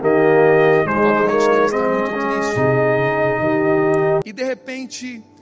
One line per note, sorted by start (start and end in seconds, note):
0.00 0.85 D#3
0.00 0.84 A#3
0.00 0.86 G4
0.00 0.87 D#5
0.84 1.27 G#3
0.84 2.55 G#3
0.84 1.70 D#4
0.84 1.27 C5
1.27 1.70 A#3
1.27 1.70 C#5
1.70 2.12 C4
1.70 3.40 G#4
1.70 4.22 D#5
2.14 2.55 C#4
2.55 2.97 C3
2.55 4.22 D#4
2.97 3.39 C#3
3.39 4.22 D#3
3.39 4.22 G4